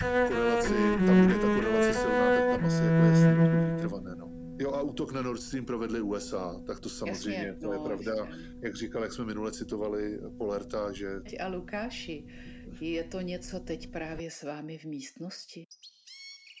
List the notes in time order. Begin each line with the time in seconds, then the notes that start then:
0.01 B3
0.31 A#3
0.67 G#3
0.98 F#3
1.31 G#3
1.62 A3
1.94 B3
2.60 E3
3.87 B3